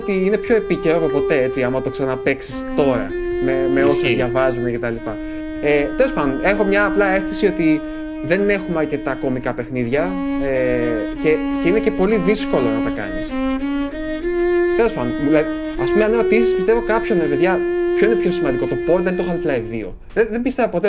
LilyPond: \new Staff \with { instrumentName = "viola" } { \time 4/4 \tempo 4 = 97 g'1 | c'4 f'2. | dis'1~ | dis'1 |
cis'4 dis'4 cis'4. c'8 | cis'4 dis'8 c'8 cis'8 dis'8 f'4 | dis'4. f'8 fis'4 f'4~ | f'1 | }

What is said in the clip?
ότι είναι πιο επίκαιρο από ποτέ έτσι, άμα το ξαναπέξει τώρα. Με, με όσα διαβάζουμε κτλ. Ε, Τέλος πάντων, έχω μια απλά αίσθηση ότι δεν έχουμε αρκετά κόμικα παιχνίδια ε, και, και είναι και πολύ δύσκολο να τα κάνεις. Τέλος πάντων, δηλαδή, ας πούμε αν ρωτήσεις πιστεύω κάποιον, παιδιά, ποιο είναι πιο σημαντικό, το Portal ή το Half-Life 2. Δεν, δεν πίστευα ποτέ